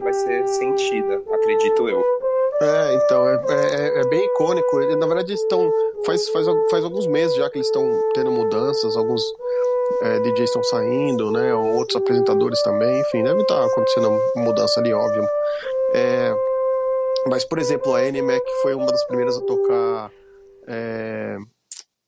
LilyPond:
\new Staff \with { instrumentName = "horn" } { \time 4/4 \tempo 4 = 96 g'2 a'4 b'8 c''8 | d''4. c''8 b'2~ | b'8 a'4 gis'8 a'4 b'4 | a'2. b'4~ |
b'2 a'4 g'4 | d''4 c''2 d''4~ | d''4 c''2. | b'8 c''8 b'8 c''8 d''8 b'8 g'4 | }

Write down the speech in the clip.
vai ser sentida, acredito eu. É, então, é, é, é bem icônico. Na verdade, eles estão. Faz, faz, faz alguns meses já que eles estão tendo mudanças, alguns é, DJs estão saindo, né? Outros apresentadores também, enfim, deve estar tá acontecendo mudança ali, óbvio. É, mas, por exemplo, a NMAC foi uma das primeiras a tocar. É,